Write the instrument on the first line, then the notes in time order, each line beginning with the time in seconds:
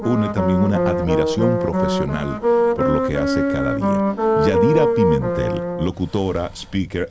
bassoon
0.00 G#3
0.35 F#3
0.72 F3
1.05 D#3
1.37 F3
1.71 F#3
2.06 G#3
2.41 A#3
2.76 C4
3.12 C#4
3.79 G3
4.16 A3
4.50 A#3
5.20 F3